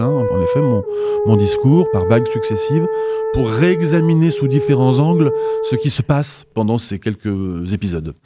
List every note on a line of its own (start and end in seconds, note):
0.00 0.83 B4
0.83 1.67 G#4
1.67 4.21 A4
4.25 5.05 G#4
5.05 5.90 A4